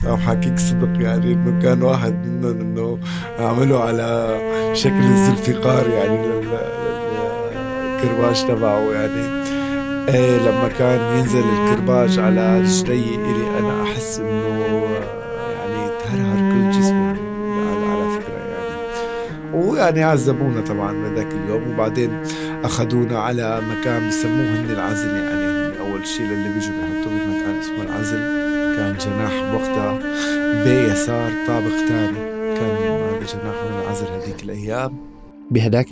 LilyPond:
\new Staff \with { instrumentName = "cello" } { \time 4/4 \tempo 4 = 56 f2. ais4 | a8 g8 a4 ais4 c'4 | cis'4. c'8 ais8 gis8 fis4 | gis4 a4 ais4 g4 |
gis4 ais4 dis2~ | dis2 dis'4 d'4 | dis'2 d'4 c'4 | d'4 dis'4 a4 ais4 | }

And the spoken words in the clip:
أو حكيك صدق يعني إنه كان واحد منهم إنه عملوا على شكل الزلفقار يعني للكرباج تبعه يعني. إيه لما كان ينزل الكرباج على رجلي إلي أنا أحس إنه آه، يعني تهرهر كل جسمي يعني على فكرة يعني. ويعني عذبونا طبعا ذاك اليوم وبعدين أخذونا على مكان بسموه هن العزل يعني هن أول شيء للي بيجوا بيحطوه بمكان اسمه العزل. كان جناح بوقتها بيسار طابق تاني. كان هذا جناح من العزل هذيك الأيام. بهداك